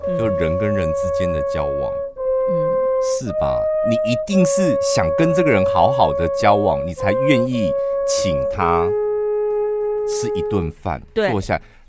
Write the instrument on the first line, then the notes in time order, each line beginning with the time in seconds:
horn
0.00 C#5
2.16 C5
3.26 D#5
4.30 C#5
6.96 C5
7.51 C#5
8.58 G#4